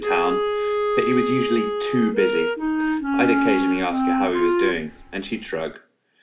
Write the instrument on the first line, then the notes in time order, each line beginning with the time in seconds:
clarinet
0.00 G#4
2.14 A#4
2.57 D#4
2.99 C#4
3.88 C4
4.30 F4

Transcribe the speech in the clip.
town, but he was usually too busy. I'd occasionally ask her how he was doing, and she'd shrug.